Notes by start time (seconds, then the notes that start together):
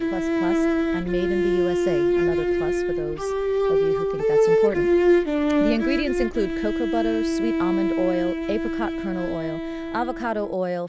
0.00 E4
1.05 F4
3.16 G4
4.19 A4
4.73 F4
5.25 D4
5.79 E4
6.04 F4
6.34 E4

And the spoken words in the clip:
plus, plus, and made in the USA. Another plus for those of you who think that's important. The ingredients include cocoa butter, sweet almond oil, apricot kernel oil, avocado oil,